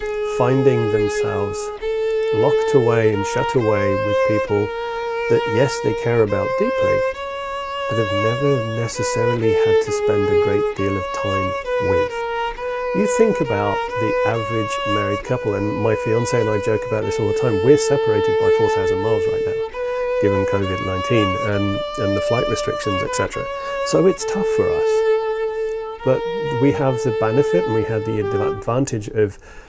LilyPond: \new Staff \with { instrumentName = "violin" } { \time 4/4 \tempo 4 = 67 gis'2 a'4. ais'8 | c''4 ais'2 c''4 | cis''2 b'8 a'8 gis'4 | cis''4 b'8 ais'8 b'4 ais'8 b'8 |
cis''4 b'2 a'4~ | a'2 b'4 cis''4 | d''4. cis''16 b'16 cis''4 a'4~ | a'4 ais'4 a'4. g'8 | }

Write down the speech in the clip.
finding themselves locked away and shut away with people that yes they care about deeply but have never necessarily had to spend a great deal of time with. You think about the average married couple, and my fiance and I joke about this all the time. We're separated by 4,000 miles right now, given COVID 19 and, and the flight restrictions, etc. So it's tough for us. But we have the benefit and we have the advantage of